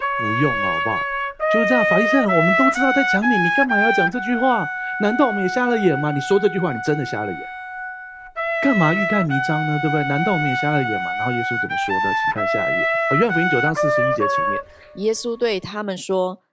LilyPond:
\new Staff \with { instrumentName = "trumpet" } { \time 4/4 \tempo 4 = 131 cis''2. dis''4~ | dis''4 e''4 fis''4 gis''4 | g''4 fis''2.~ | fis''1~ |
fis''2~ fis''16 e''4.~ e''16~ | e''16 fis''2.~ fis''8.~ | fis''4. g''8 a''4 e''4~ | e''4 fis''4 d''4 cis''4 | }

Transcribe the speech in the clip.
不用好不好？就是这样。法利赛人，我们都知道在讲你，你干嘛要讲这句话？难道我们也瞎了眼吗？你说这句话，你真的瞎了眼？干嘛欲盖弥彰呢？对不对？难道我们也瞎了眼吗？然后耶稣怎么说的？请看下一页。呃，约翰福音九章四十一节，请念。耶稣对他们说。